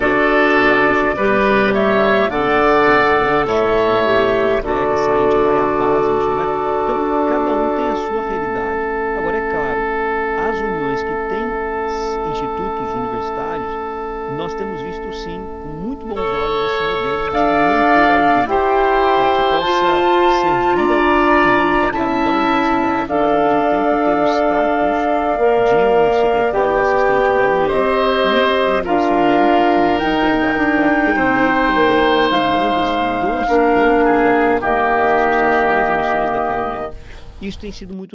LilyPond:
<<
  \new Staff \with { instrumentName = "flute" } { \time 4/4 \tempo 4 = 52 d''4. e''8 fis''4 e''4 | d''2. e''4~ | e''1~ | e''2. f''4 |
g''4 a''4 ais''4 a''4 | f''2. g''4 | dis''4 f''4 g''2 | f''2 dis''2 | }
  \new Staff \with { instrumentName = "oboe" } { \time 4/4 a'4 b'8 cis''8 d''4 cis''4 | a'1~ | a'1~ | a'2 cis''4 d''4 |
c''2 d''4 e''4 | d''1 | c''4 ais'2 c''4~ | c''4 ais'8 gis'8 g'2 | }
  \new Staff \with { instrumentName = "clarinet" } { \time 4/4 fis'4 g'4 a'4. g'8 | fis'2. cis'4~ | cis'1~ | cis'2 a'2 |
g'4 f'2 e'4 | a'2 ais'4 g'4~ | g'4 f'4 dis'2~ | dis'4 d'4 ais2 | }
  \new Staff \with { instrumentName = "bassoon" } { \time 4/4 d'4 g4 d4 a,4 | d2 d'4 a4~ | a1~ | a2. d'4 |
e'4 f'4 d'4 cis'4 | d'2 ais4 b4 | c'4 d'4 dis'8 d'8 c'8 ais8 | gis4 ais4 dis2 | }
>>